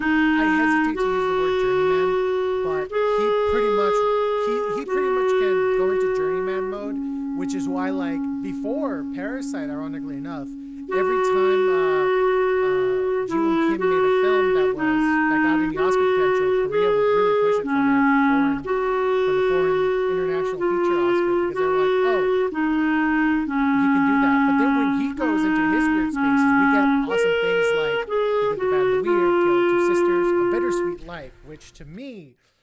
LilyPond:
\new Staff \with { instrumentName = "clarinet" } { \time 4/4 \tempo 4 = 62 dis'4 fis'2 gis'4~ | gis'4 fis'2 cis'4~ | cis'2.~ cis'16 fis'8.~ | fis'4.~ fis'16 e'8 fis'4 dis'8.~ |
dis'16 fis'4 gis'4 cis'4 fis'8.~ | fis'4~ fis'16 f'4 fis'4 dis'8.~ | dis'16 cis'4.~ cis'16 dis'4 cis'4 | ais'4 gis'8 fis'8 f'2 | }